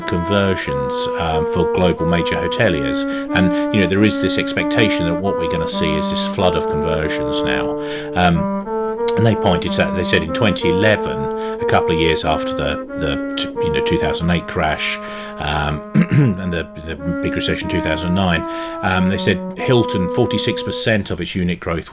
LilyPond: \new Staff \with { instrumentName = "bassoon" } { \time 4/4 \tempo 4 = 92 e'4 b4 ais4 b4 | cis'4 d'4 cis'4 d'4 | b8. g4 a4 d4~ d16~ | d8. g8 a8 ais8 a8 g4 c'16~ |
c'16 ais8 a4 ais4 c'4 cis'16~ | cis'8. ais4 gis2~ gis16~ | gis2 cis'4 dis'4 | e'4 fis4 b2 | }